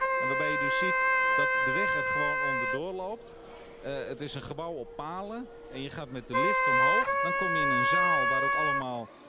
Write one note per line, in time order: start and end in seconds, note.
0.00 2.81 C5
2.81 6.32 A#4
6.32 7.03 C5
7.05 8.81 C#5